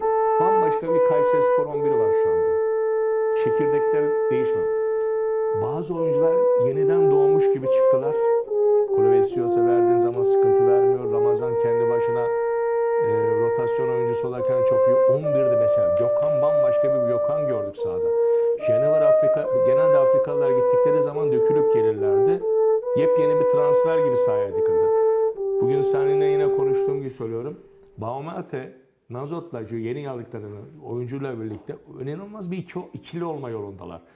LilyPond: \new Staff \with { instrumentName = "horn" } { \time 4/4 \tempo 4 = 71 a'4 b'4 a'2~ | a'2. b'4 | g'4 c''8 ais'8 gis'8 g'8 f'4 | g'4 gis'8 ais'2~ ais'8~ |
ais'4 c''4 d''2~ | d''4 ais'4 dis''4 c''4 | b'4 a'4 g'8 a'8 b'4~ | b'4 a'4 g'2 | }